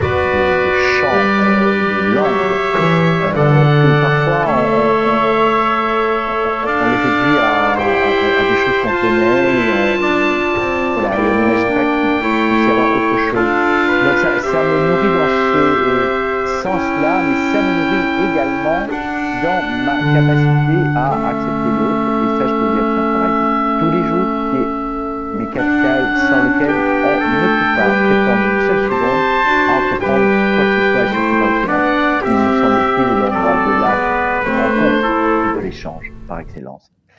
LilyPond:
<<
  \new Staff \with { instrumentName = "oboe" } { \time 4/4 \tempo 4 = 54 d''2 e''4 fis''4 | e''2 f''4 g''4 | a''2 g''2 | f''4 e''2 g''4~ |
g''4 fis''2 e''4~ | e''2. fis''4 | g''2 a''4 g''4~ | g''8 fis''8 e''4 d''4 c''4 | }
  \new Staff \with { instrumentName = "trumpet" } { \time 4/4 b'2 cis''4 d''4 | cis''2 d''4 c''4~ | c''4 d''2 cis''4 | a'8 b'8 c''2 a'4~ |
a'1~ | a'1 | g'8 a'8 b'4 c''4 b'4 | c''8 d''8 g'4 a'8 b'4 a'8 | }
  \new Staff \with { instrumentName = "clarinet" } { \time 4/4 fis'4 g'2 a'4~ | a'2. g'4 | f'2 e'8 d'8 e'4 | f'4 g'2 e'4~ |
e'4 d'2 cis'4~ | cis'2. d'4~ | d'4 g'4. fis'8 g'4 | e'8 d'8 c'4. b8 c'16 d'16 e'8 | }
  \new Staff \with { instrumentName = "double bass" } { \time 4/4 b4 g4 fis8 e8 d4 | a2 d'4 e'4 | f'8 e'8 d'8 c'8 ais4 a4 | d'4 c'2 cis'4~ |
cis'4 d'4 d4 a4~ | a2. d'8 cis'8 | b8 a8 g4 c'8 d'8 g4 | a8 b8 c'4 fis8 gis8 a4 | }
>>